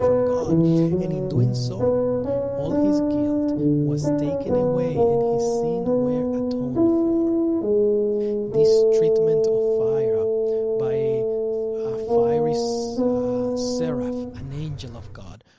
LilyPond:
\new Staff \with { instrumentName = "tuba" } { \time 4/4 \tempo 4 = 134 b4 e4 fis4 b,4 | b4 cis'4 d'2 | d4 d'8 cis'8 b4 ais4~ | ais4 b2 e'4~ |
e'4 gis2 a4~ | a1~ | a2. ais4~ | ais4 b2. | }